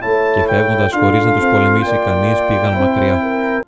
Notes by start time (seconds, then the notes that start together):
0.00 A3 E4 C#5 A5
0.47 G5
0.90 D4 F4 A4 F5
1.40 C4
1.81 A#3 D5 G5
2.71 C4 E4 C5
3.22 A#4